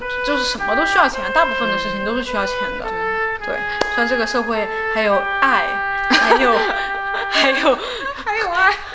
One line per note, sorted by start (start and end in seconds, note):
0.00 0.57 B4
0.58 1.12 G4
1.12 2.26 C5
2.26 2.82 B4
2.83 3.39 A4
3.39 4.52 G#4
4.53 5.09 A4
5.09 7.92 G4